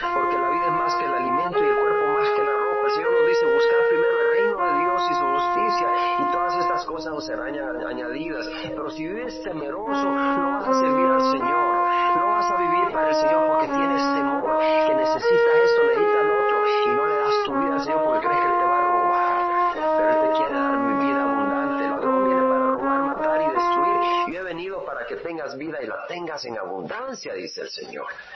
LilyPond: \new Staff \with { instrumentName = "trombone" } { \time 4/4 \tempo 4 = 79 f'2 gis'2 | ais'2 f'2~ | f'4 dis'2.~ | dis'4 cis'4 c'4 f'4~ |
f'4 dis'4 cis'4 dis'4 | ais'4 gis'2 cis'8 dis'8 | f'2 dis'4 cis'4~ | cis'4 c'4 cis'8 dis'8 f'4 | }